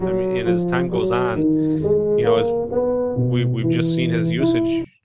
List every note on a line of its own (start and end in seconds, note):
0.00 0.44 F#3
0.44 0.89 F3
0.91 1.34 F#3
1.34 1.79 D#3
1.83 2.23 G#3
2.23 2.68 A#3
2.71 3.16 B3
3.16 3.61 B2
3.61 4.39 E3
4.39 4.84 E4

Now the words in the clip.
I mean, and as time goes on, you know, as we we've just seen his usage